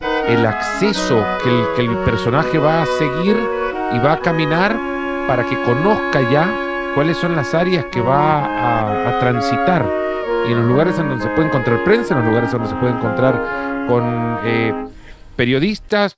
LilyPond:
<<
  \new Staff \with { instrumentName = "flute" } { \time 4/4 \tempo 4 = 129 fis''4 e''4 dis''4 cis''4~ | cis''4 dis''2 cis''4 | fis''4 gis''2.~ | gis''1~ |
gis''4 ais''4 gis''4 fis''4 | f''4 dis''4 cis''2 | c''4 ais'2 gis'4~ | gis'2 ais'4 gis'4 | }
  \new Staff \with { instrumentName = "oboe" } { \time 4/4 b'8 ais'8 gis'8. ais'16 b'2 | ais'4 b'2 cis''8 b'8 | ais'4 dis''4 cis''2~ | cis''1~ |
cis''2 c''4 dis''4 | cis''4 ais'2. | gis'2 g'4 dis'4 | f'2 dis'2 | }
  \new Staff \with { instrumentName = "clarinet" } { \time 4/4 dis'8 cis'8 b8 cis'8 dis'8 b8 gis'4 | fis'1~ | fis'2 f'2~ | f'1~ |
f'4 fis'8 f'8 dis'4 gis'4~ | gis'4 fis'4 f'4 dis'4~ | dis'4 f'4 dis'8 cis'8 c'4~ | c'4 cis'4 ais4 c'4 | }
  \new Staff \with { instrumentName = "bassoon" } { \time 4/4 dis4 gis4 fis4 e4 | fis4 b,4 b4 ais4 | dis'4 b4 cis'2~ | cis'1~ |
cis'4 fis4 gis4 c'4 | cis'4 dis'4 ais8 gis8 g4 | gis4 cis4 dis4 gis,4 | f8 dis8 cis4 dis4 gis,4 | }
>>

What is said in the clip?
el acceso que el, que el personaje va a seguir y va a caminar para que conozca ya cuáles son las áreas que va a, a, transitar y en los lugares en donde se puede encontrar prensa, en los lugares donde se puede encontrar con eh, periodistas,